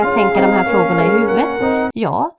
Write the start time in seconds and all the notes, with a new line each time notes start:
0.00 C#4 F4 G#4 F5
0.32 C4 D#4
0.64 A#3 C#4 A#4
0.97 G#3
1.27 A#3 F#5
1.59 C4 D#4